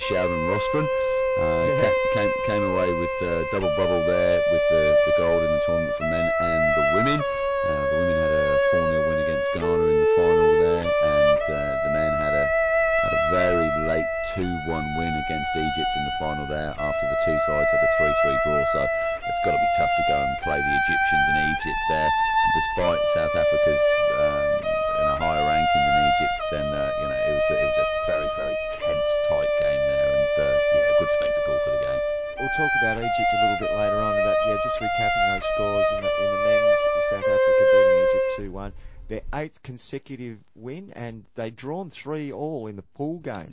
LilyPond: \new Staff \with { instrumentName = "violin" } { \time 4/4 \tempo 4 = 50 c''2. d''4~ | d''4 e''4 cis''2 | a'4 d''8 e''2~ e''8 | fis''2 e''2 |
f''4 g''4 a''4 d''4~ | d''8 dis''8 f''4 dis''2 | d''2. g''8 f''8 | dis''4 f''8 dis''8 d''4 c''4 | }